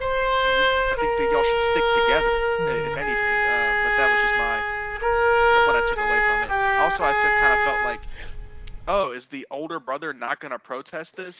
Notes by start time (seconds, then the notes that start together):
0.00 C5
0.97 A#4
3.00 G#4
5.01 A#4
5.96 G#4
6.48 G4
7.00 G#4